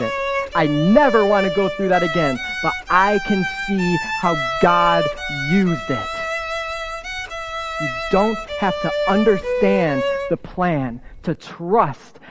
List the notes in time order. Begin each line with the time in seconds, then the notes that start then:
0.00 C#5
0.52 D5
1.92 E5
2.35 F#5
2.86 G5
3.78 A5
4.23 E5
4.67 D5
5.17 F#5
5.66 E5
7.03 F#5
7.29 E5
8.48 D5
9.42 B4
9.87 C#5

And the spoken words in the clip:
it. I never want to go through that again, but I can see how God used it. You don't have to understand the plan to trust